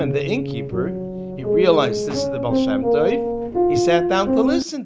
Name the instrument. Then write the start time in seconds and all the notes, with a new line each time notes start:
tuba
0.00 C#3
0.71 F#3
1.42 G#3
2.12 C#4
2.50 C4
2.82 A#3
3.54 F4
4.26 C4